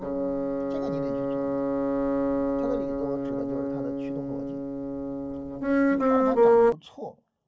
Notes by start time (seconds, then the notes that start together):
0.00 C#3
5.60 C#4
5.98 C4
6.34 A#3